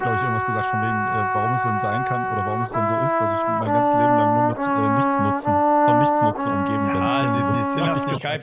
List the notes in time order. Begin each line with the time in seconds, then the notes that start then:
0.00 F#4
2.72 E4
3.64 D4
4.55 C#4
5.43 D4
6.36 C#4